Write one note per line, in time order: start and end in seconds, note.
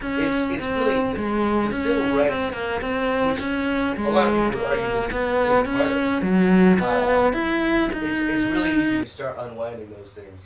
0.01 0.58 C#4
0.59 1.15 C4
1.16 1.71 G#3
1.71 2.27 C#4
2.27 2.52 C4
2.52 2.80 A#3
2.81 3.37 C4
3.39 3.95 C#4
3.96 4.53 G#3
4.53 5.09 A#3
5.11 5.65 B3
5.65 6.21 C#4
6.21 6.78 F#3
6.79 7.33 B3
7.33 7.90 E4
7.92 9.03 D#4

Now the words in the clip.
It's it's really this the civil rights, which a lot of people would argue this is a part of. Uh, it's it's really easy to start unwinding those things.